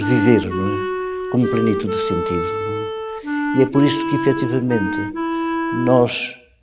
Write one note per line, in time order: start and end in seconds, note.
0.00 0.44 D4
0.47 1.39 F#4
1.39 1.84 G4
1.84 3.23 A4
3.23 3.70 D4
3.70 4.63 E4
4.66 5.12 D#4
5.12 6.05 E4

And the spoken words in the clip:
viver não é? Como plenitude de sentido. Não é? E é por isso que, efetivamente, nós,